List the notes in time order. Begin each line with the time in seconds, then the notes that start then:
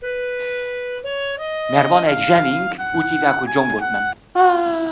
0.02 B4
1.04 C#5
1.38 D#5
2.06 F5
2.77 F#5
3.46 G#5
3.80 F#5